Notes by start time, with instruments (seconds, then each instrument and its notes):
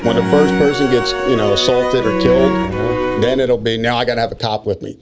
0.00 cello F#3, viola C#4, violin A#4 F#5
0.67 cello A#3, viola F#4, violin C#5
1.35 cello B3, violin D#5
1.70 violin B4
2.01 cello F#3, viola E4, violin C#5
2.39 violin A#4
2.69 cello B2, viola D#4, violin F#4 B4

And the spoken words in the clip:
When the first person gets, you know, assaulted or killed, then it'll be now I got to have a cop with me.